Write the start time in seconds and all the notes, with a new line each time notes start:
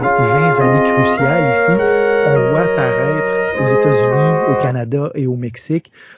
0.00 C#4 F4 G#4 F5
0.60 C4 D#5
1.16 A#3 A#4 C#5 F5
1.76 G#3 F#5
2.34 F#3 D#5
3.52 G#3 G#4 C5
4.10 F#4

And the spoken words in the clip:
20 années cruciales ici, on voit apparaître aux États-Unis, au Canada et au Mexique